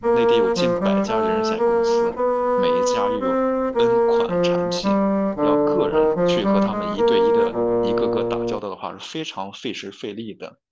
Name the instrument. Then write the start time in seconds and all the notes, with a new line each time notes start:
bassoon
0.03 A#3
0.55 F3
0.80 G3
1.06 A3
1.57 A#3
2.16 B3
3.19 C4
3.74 A#3
4.27 F3
4.82 G3
5.35 D3
5.91 D#3
6.15 F3
6.42 G3
6.70 G#3
6.96 A#3
7.51 A#2